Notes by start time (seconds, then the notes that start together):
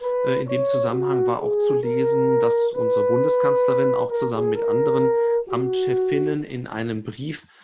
0.00 B4
0.46 C#5
0.89 F#4
1.39 G#4
1.83 A#4
2.73 B4
4.10 A#4
4.34 G#4
4.55 A#4
5.47 F#4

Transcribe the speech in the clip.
Äh, in dem Zusammenhang war auch zu lesen, dass unsere Bundeskanzlerin auch zusammen mit anderen Amtschefinnen in einem Brief